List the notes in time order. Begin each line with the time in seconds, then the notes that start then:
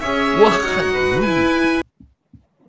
0.00 C#4 G#4 C#5 E5
0.59 D#4 F#4 F#5
0.93 B4
1.21 E4 G#5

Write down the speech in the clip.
我很无语啊。